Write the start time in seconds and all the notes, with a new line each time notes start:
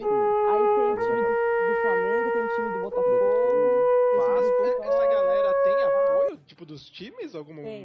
0.01 G#4
0.97 A#4
2.91 B4
4.84 C#5